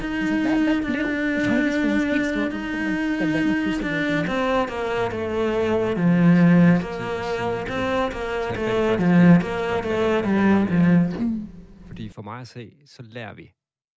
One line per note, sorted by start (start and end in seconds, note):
0.00 0.82 D#4
0.82 2.51 D4
2.51 3.79 D#4
3.82 4.25 D4
4.27 4.68 C4
4.68 5.11 A#3
5.11 5.96 A3
5.96 6.80 F3
6.80 7.66 A#3
7.68 8.11 C4
8.12 8.54 A#3
8.56 8.98 A3
8.98 9.41 F3
9.41 9.83 A#3
9.83 10.24 A3
10.24 10.66 G3
10.70 11.13 F3